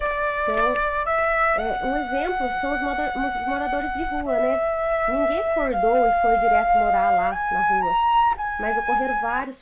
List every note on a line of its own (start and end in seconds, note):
0.00 1.05 D5
1.05 1.58 E5
1.58 4.23 F#5
4.25 5.71 E5
5.71 7.31 F5
7.31 7.81 G#5
7.81 8.34 A#5
8.37 9.43 G#5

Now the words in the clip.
Então, é, um exemplo são os moradores de rua, né? Ninguém acordou e foi direto morar lá na rua, mas ocorreram vários